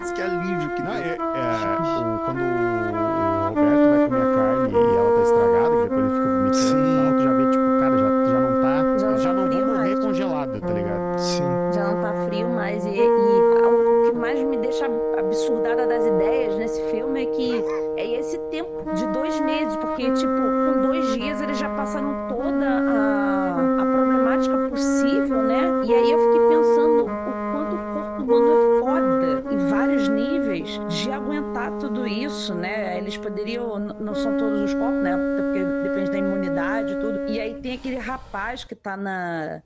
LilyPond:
\new Staff \with { instrumentName = "bassoon" } { \time 4/4 \tempo 4 = 51 f'4 e'4 f'8 e'8 d'8 c'8 | ais4 c'2.~ | c'4 f2 ais4 | dis1 |
dis'4 c'4 gis4 cis'4 | c'4 cis'8 c'8 ais4 gis4 | ais8 c'8 cis'4 gis2~ | gis4 cis'2. | }